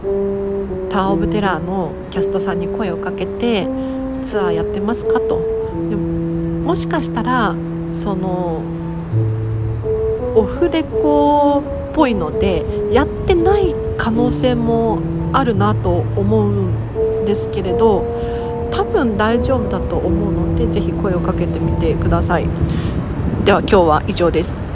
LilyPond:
\new Staff \with { instrumentName = "tuba" } { \time 4/4 \tempo 4 = 84 g4 fis8 e8 fis4 g4~ | g4 c'4 gis4 a4 | e1~ | e8. a,4 a8 b8 cis'8 a8 d'16~ |
d'16 cis'8 b8 a8 gis4 a4 d16~ | d8. e4 a,2 a16~ | a8. ais2~ ais16 b4 | e1 | }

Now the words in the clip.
タワー・オブ・テラーのキャストさんに声をかけてツアーやってますかと。もしかしたらそのオフレコっぽいのでやってない可能性もあるなと思うんですけれど多分大丈夫だと思うのでぜひ声をかけてみてください。では今日は以上です。